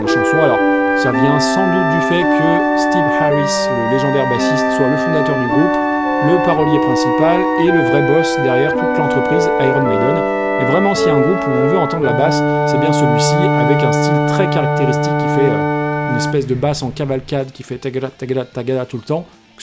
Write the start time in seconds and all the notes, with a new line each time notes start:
0.00 E4 B4 G5
0.06 G4
0.56 D4
1.10 C4 E5 A5
2.19 D4 F#4 D5
3.27 G3 G4 A#5
4.36 C4 D#5 A5
5.48 D4 F#4 D5
6.03 C5
6.57 D#4 B4 A#5
7.64 E4 G5
8.72 B3 D4 F#5
9.27 A3
9.84 G3 E5
10.94 A3 C#4 A4
11.99 D3 D4 F#5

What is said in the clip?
les chansons. Alors, ça vient sans doute du fait que Steve Harris, le légendaire bassiste, soit le fondateur du groupe, le parolier principal et le vrai boss derrière toute l'entreprise Iron Maiden. Mais vraiment, s'il y a un groupe où on veut entendre la basse, c'est bien celui-ci, avec un style très caractéristique qui fait euh, une espèce de basse en cavalcade qui fait tagada tagada tagada tout le temps, que